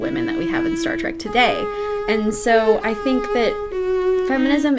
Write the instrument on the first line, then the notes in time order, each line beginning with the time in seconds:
viola
0.00 E4
1.25 G#4
2.48 A4
2.81 G#4
3.71 F#4
4.34 D#4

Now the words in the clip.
women that we have in Star Trek today. And so I think that feminism